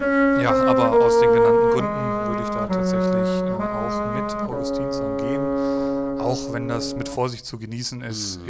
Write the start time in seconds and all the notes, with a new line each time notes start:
0.00 C#4
0.46 C4
0.90 A#3
1.78 G#3
2.68 F#3
3.58 G#3
4.50 C#3